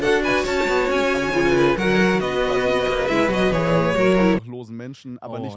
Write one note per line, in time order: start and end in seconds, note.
0.00 0.44 D4
0.00 1.32 F#4
0.00 0.22 A4
0.00 0.23 F#5
0.23 0.43 B4
0.23 0.45 G#5
0.43 0.67 C#4
0.43 1.52 C#5
0.43 0.89 A5
0.67 0.89 B3
0.89 1.31 C#4
0.89 1.77 G#5
1.31 1.75 C#3
1.31 1.76 F4
1.55 1.77 B4
1.76 2.20 F#3
1.76 3.08 F#4
1.76 2.21 A#4
1.76 2.20 F#5
2.20 2.85 B3
2.20 3.96 B4
2.20 3.07 D#5
2.88 3.08 A#3
3.07 3.28 G#3
3.07 3.29 E4
3.07 3.28 E5
3.28 3.50 F#3
3.28 3.51 F#4
3.28 3.51 D#5
3.50 3.94 E3
3.50 3.95 G#4
3.50 4.39 C#5
3.95 4.39 F#3
3.95 4.17 F#4
3.95 4.39 A#4
4.19 4.39 E4